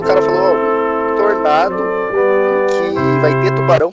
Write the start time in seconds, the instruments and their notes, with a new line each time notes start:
0.00 tuba A3, trombone C4, horn E4, trumpet A4
1.66 tuba F#3, horn A4, trumpet D5
2.10 tuba G3, trombone B3, horn G4
2.94 tuba C3, trombone E4, trumpet C5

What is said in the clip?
o cara falou ó, um, um tornado em que vai ter tubarão,